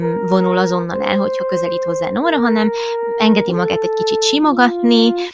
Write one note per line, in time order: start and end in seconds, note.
0.00 0.89 A#4
0.90 2.22 C5
2.22 3.51 A#4
3.51 4.40 A4
4.42 5.30 F4